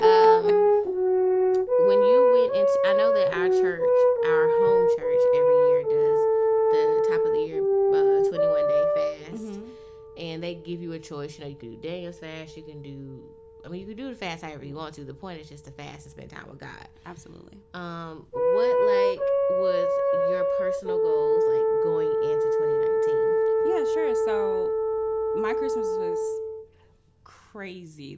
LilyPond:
\new Staff \with { instrumentName = "horn" } { \time 4/4 \tempo 4 = 72 a'8 gis'8 fis'4 b'4 cis''4 | fis'8 b'8 ais'4 b'4 a'4~ | a'4 g'4 d''4 a'4~ | a'1~ |
a'1~ | a'2 b'4 cis''4~ | cis''4 a'2.~ | a'1 | }